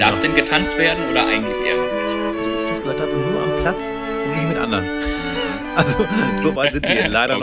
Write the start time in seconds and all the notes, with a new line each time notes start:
0.00 C#4 E4 A4 E5
0.45 D4 F#5
0.95 C#4 E4 E5
1.41 B3 F#4 B4 D5
1.89 G#3 E4
2.32 A3 A4 C#5
2.82 D3 F#4 D5
3.74 A3 C#4 E5
4.69 D4 F#5
5.17 C#4
5.60 B3 B4 G5
6.09 G3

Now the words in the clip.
Darf noch. denn getanzt werden oder eigentlich eher noch nicht? So wie ich das gehört habe, nur am Platz und nicht mit anderen. Mhm. Also so weit sind wir leider okay.